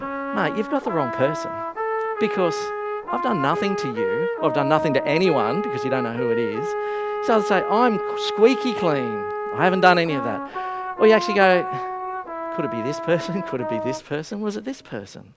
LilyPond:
\new Staff \with { instrumentName = "trombone" } { \time 4/4 \tempo 4 = 137 cis'2 e'2 | a'4 gis'2 f'4 | gis'4 ais'4 dis'2 | gis'2 ais'4 gis'4~ |
gis'1~ | gis'2. cis'4 | fis'4 f'4 fis'2 | e'2. dis'4 | }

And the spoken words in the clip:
mate, you've got the wrong person because I've done nothing to you, I've done nothing to anyone because you don't know who it is. So I'd say, I'm squeaky clean. I haven't done any of that. Or you actually go, could it be this person? Could it be this person? Was it this person?